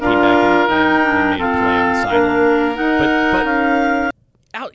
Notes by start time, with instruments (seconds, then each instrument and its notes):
0.00 bassoon D4, clarinet F4 F5, oboe A#4
0.67 bassoon D#4, clarinet D#4 G5
1.03 clarinet D4
1.37 clarinet C4 F5, bassoon F4, oboe A4
2.09 bassoon A#3, clarinet D4, oboe A#4
2.74 clarinet D#4 F#5, bassoon D#4
3.43 bassoon C#4, clarinet F5